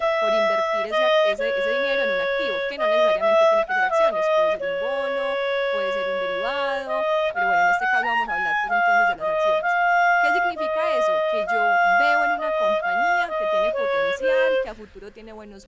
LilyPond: \new Staff \with { instrumentName = "clarinet" } { \time 4/4 \tempo 4 = 131 e''2 dis''4 cis''4~ | cis''2 dis''4 e''4 | fis''8 e''8 dis''4 cis''2~ | cis''2. dis''4 |
f''4 fis''8 ais''8 gis''4 f''4 | dis''4 f''2 dis''4~ | dis''4 f''2 dis''4 | f''4 dis''4 cis''4 c''4 | }